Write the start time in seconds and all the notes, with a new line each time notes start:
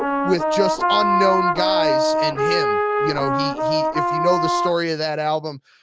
0.00 C#4
0.38 D#4
0.80 F4
1.56 D#4
2.35 G#4
3.19 C#4
3.56 D#4
3.94 F4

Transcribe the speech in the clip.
with just unknown guys and him. You know, he he if you know the story of that album,